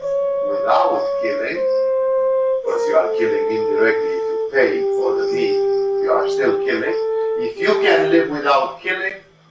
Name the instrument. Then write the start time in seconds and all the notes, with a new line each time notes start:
horn
0.00 C#5
1.53 C5
2.64 A#4
3.01 A4
4.56 G4
6.83 A4
7.55 G4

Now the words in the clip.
without killing, because you are killing indirectly if you pay for the meat, you are still killing. If you can live without killing,